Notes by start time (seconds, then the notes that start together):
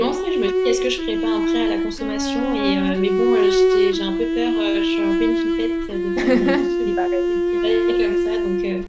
0.00 F#4
0.97 E4
1.98 C#4
2.95 F#4
3.92 E4
5.91 F4